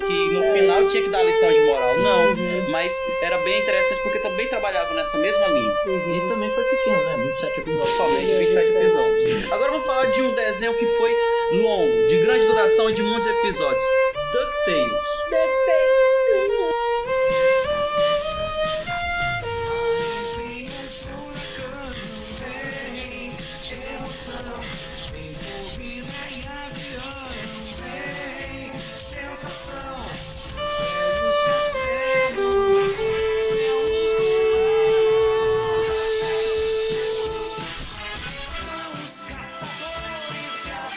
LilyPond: \new Staff \with { instrumentName = "violin" } { \time 4/4 \tempo 4 = 51 g'4 a'8 b'8 c''2 | d''4 c''4. ais'8 a'4 | c''4 ais'4 a'4 ais'8 c''8 | d''4 c''4 ais'8 c''8 d''8 dis''8 |
f''8 ais'4 c''2~ c''8~ | c''1~ | c''2 d''4 c''8 g'8 | a'1 | }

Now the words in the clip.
que no É. final tinha que dar a lição de moral. Não, Uhum. mas era bem interessante porque também trabalhava nessa mesma linha. E também foi pequeno, né? 27 episódios. Somente 27 episódios. Agora vamos falar de um desenho que foi longo, de grande duração e de muitos episódios. DuckTales. Aí um furacão, vem emoção, vem corrida e avião, vem sensação, velhos castelos,